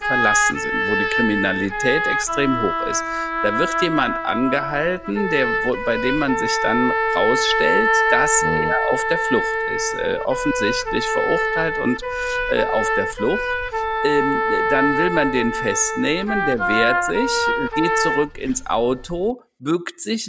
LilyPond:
\new Staff \with { instrumentName = "oboe" } { \time 4/4 \tempo 4 = 105 gis'4 a'2 gis'4 | e'1~ | e'4 a'4 b'4 a'4~ | a'1~ |
a'2 b'4 a'4~ | a'4 b'4 a'4 b'4 | a'1~ | a'8 g'8 f'4 ais'4 a'4 | }